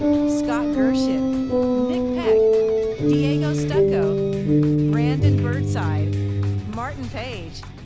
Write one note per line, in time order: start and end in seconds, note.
0.00 0.74 D4
0.74 1.48 C4
1.49 2.23 B3
2.23 2.97 A3
2.99 3.72 D3
3.72 4.44 G3
4.44 5.19 D3
5.20 6.68 G2